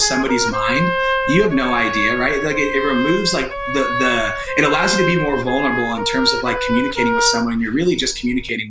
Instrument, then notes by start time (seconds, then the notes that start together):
oboe
0.00 G#4
0.27 A#4
0.52 C5
1.49 C#5
2.49 C5
3.49 C#5
4.46 C5
5.45 G#4
5.96 A#4
6.44 B4
6.95 A#4